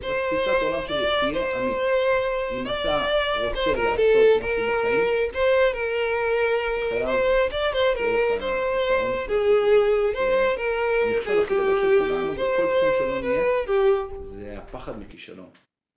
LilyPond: \new Staff \with { instrumentName = "violin" } { \time 4/4 \tempo 4 = 136 c''2 d''4 c''4~ | c''2 d''2 | c''8 ais'8 a'4 ais'2 | c''4 ais'2. |
c''4 d''8 c''8 ais'4 c''4~ | c''4 gis'2 c''4 | ais'4. gis'8 g'2 | c''2 b'4 g'4 | }